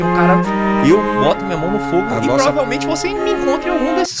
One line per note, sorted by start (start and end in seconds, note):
0.00 0.43 F3
0.00 0.42 F4
0.00 0.42 G#4
0.00 0.45 C5
0.42 0.87 G3
0.42 1.35 D#4
0.42 0.87 A#4
0.42 0.89 D#5
0.87 1.32 G#3
0.87 4.05 G#4
0.87 1.32 C5
1.32 3.16 C#3
1.32 3.16 C#4
1.32 3.13 F5
3.15 3.61 C#4
3.15 3.60 F4
3.15 3.37 D#5
3.39 3.59 C#5
3.59 4.05 C4
3.59 4.05 D#4
3.59 3.82 D#5
3.85 4.05 F5